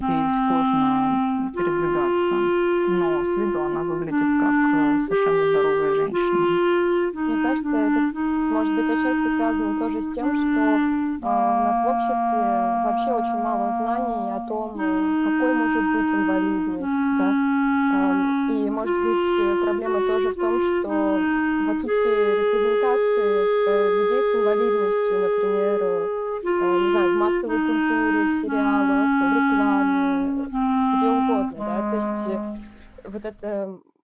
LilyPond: \new Staff \with { instrumentName = "clarinet" } { \time 4/4 \tempo 4 = 59 c'4. f'2~ f'8 | d'4 g'4 f'4 dis'8 d'8 | dis'2 d'4 ais4~ | ais2~ ais8 dis'4.~ |
dis'8 cis'2 f'4 fis'8 | f'8 dis'4 gis'2~ gis'8~ | gis'2 f'4 dis'4 | cis'2 c'4 gis4 | }